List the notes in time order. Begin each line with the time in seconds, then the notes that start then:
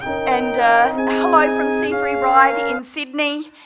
0.00 C#4 D#4 A#4 G5
0.93 C4 G#4 G#5
1.87 C#4 F5
2.32 A#4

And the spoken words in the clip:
and uh, hello from C3 Ryde in Sydney.